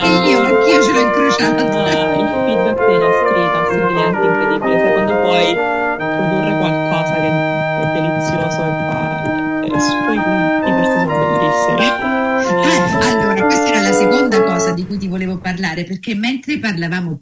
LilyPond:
<<
  \new Staff \with { instrumentName = "trumpet" } { \time 4/4 \tempo 4 = 130 f''2 d''4 g''4~ | g''2 f''8 dis''8 d''4 | c''4 ais'4 dis''4 f''4~ | f''4 g''2.~ |
g''1~ | g''4 gis''4 g''4 a''4 | ais''4. g''4. a''4~ | a''4 f''2 e''4 | }
  \new Staff \with { instrumentName = "horn" } { \time 4/4 a'8 ais'8 c''4 ais'2~ | ais'4 c''2~ c''8 ais'8~ | ais'8 a'8 ais'8 a'8 g'4 c''4 | ais'1~ |
ais'1~ | ais'2. c''4 | d''2 c''2 | a'2 gis'4 a'4 | }
  \new Staff \with { instrumentName = "trombone" } { \time 4/4 c'4. f'4. dis'4~ | dis'2 f'2~ | f'8 dis'8 d'4 dis'2 | d'4 dis'2.~ |
dis'1~ | dis'4 f'4 dis'2 | f'2 e'4 f'4 | e'4 d'4 b4 cis'4 | }
  \new Staff \with { instrumentName = "tuba" } { \time 4/4 f8 g8 a4 ais4 dis4 | dis'8 d'8 c'8 ais8 a4 ais4 | f4 g4 c'8 ais8 gis4 | ais4 dis2.~ |
dis1 | dis'4 d'4 dis'4 c'4 | ais2 c'4 f4 | cis'4 d'2 a4 | }
>>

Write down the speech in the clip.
Anche io, anche io ce l'ho incrociata. Ma il feedback dei nostri, nostri clienti è incredibile, sai, quando puoi produrre qualcosa che è delizioso e fa... E poi i funghi di per sé sono bellissimi. Eh, allora, questa era la seconda cosa di cui ti volevo parlare, perché mentre parlavamo